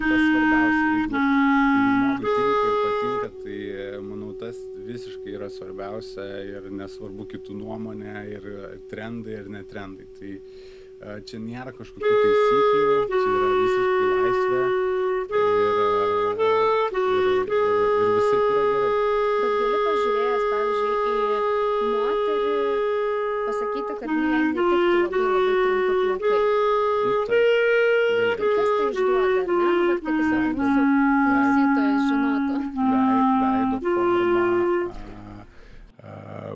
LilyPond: \new Staff \with { instrumentName = "clarinet" } { \time 4/4 \tempo 4 = 55 dis'4 cis'4 gis'4 fis'4~ | fis'1~ | fis'2. gis'4 | fis'2 gis'4 a'8 fis'8 |
gis'1~ | gis'2 dis'8 f'8 fis'4 | gis'4 ais'4 gis'8 fis'8 f'8 dis'8 | cis'2 c'4 f'4 | }